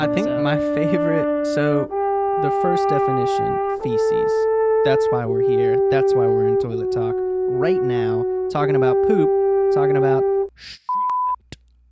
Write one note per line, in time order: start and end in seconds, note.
0.00 1.89 D4
1.89 3.79 G4
3.80 5.23 A4
5.25 6.68 G4
6.69 8.57 F#4
8.57 10.48 G4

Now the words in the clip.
I think out. my favorite. So, the first definition, feces. That's why we're here. That's why we're in toilet talk right now, talking about poop, talking about shit.